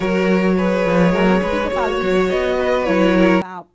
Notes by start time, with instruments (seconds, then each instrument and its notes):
0.00 cello F#3, viola F#4, violin A#4 C#5
0.57 viola G#4, violin B4
0.85 cello F3
1.11 cello F#3, violin A#4
1.42 cello G#3, violin B4
1.69 cello A#3, viola F#4, violin C#5
2.01 cello F#3
2.29 cello B3, violin D#5
2.59 violin B4
2.84 cello F#3, viola E4, violin C#5
3.16 violin A#4